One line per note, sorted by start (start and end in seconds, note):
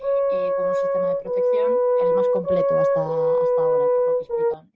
0.00 1.20 C#5
1.24 2.44 B4
2.44 3.04 C#5
3.05 4.25 B4
4.29 4.54 A#4